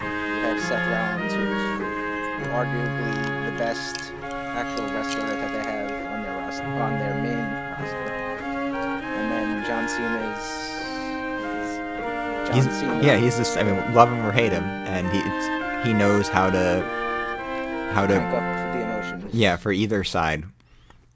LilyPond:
<<
  \new Staff \with { instrumentName = "trumpet" } { \time 4/4 \tempo 4 = 100 c''4 cis''4 dis''8 cis''8 c''4 | cis''2. f''4~ | f''1~ | f''4 dis''4 f''8 g''8 gis''4~ |
gis''4 g''2 f''4~ | f''4 g''4 f''2 | g''4 a''4 f''4 g''4~ | g''2 f''2 | }
  \new Staff \with { instrumentName = "oboe" } { \time 4/4 gis'2 ais'4 gis'4~ | gis'2. cis''4~ | cis''2 gis'2~ | gis'2~ gis'8 ais'8 c''4 |
ais'2 c''2 | ais'1~ | ais'4 c''4. ais'4. | d''4 c''8 ais'8 a'2 | }
  \new Staff \with { instrumentName = "cello" } { \time 4/4 dis'4 f'4 dis'2 | f'2. gis'4~ | gis'2 cis'2~ | cis'4 c'4 cis'4 dis'4 |
f'4 dis'2. | d'4 dis'4 d'2~ | d'4 dis'4 f'4 dis'4 | f'4 e'4 c'2 | }
  \new Staff \with { instrumentName = "double bass" } { \time 4/4 gis4 f4 g4 gis4 | cis2. cis'4~ | cis'2. cis4~ | cis4 gis4 cis'4 c'4 |
d'4 dis'4 c'4 gis4 | ais8 gis8 g8 dis8 ais2 | g4 c'4 d'4 dis'4 | ais4 c'4 f2 | }
>>